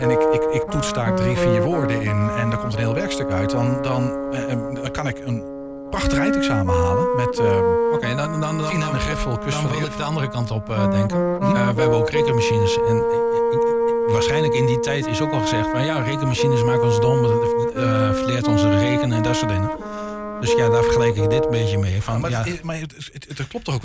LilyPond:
\new Staff \with { instrumentName = "bassoon" } { \time 4/4 \tempo 4 = 88 dis4 gis8 fis8 f8 cis8 gis4 | cis1~ | cis8. cis'4 b4 ais4 gis16~ | gis2.~ gis8. g16~ |
g16 f8 g8 dis8 ais2~ ais16~ | ais2 dis'2 | ais2 c'4 d'4 | dis'4 gis4 ais4 dis4 | }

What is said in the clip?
en ik, ik, ik toets daar drie, vier woorden in en er komt een heel werkstuk uit, dan, dan, dan kan ik een prachtig eindexamen halen. Met ehm Oké, dan, dan, dan, dan, een griffel, dan wil ik de andere kant op eh, denken. Mhm. Eh, we hebben ook rekenmachines. En eh, ik- waarschijnlijk in die tijd is ook al gezegd van ja, rekenmachines maken ons dom, eh verleert ons rekenen en dat soort dingen. Dus ja, daar vergelijk ik dit een beetje mee. Van, maar, ja, het, maar het, het, het klopt toch ook.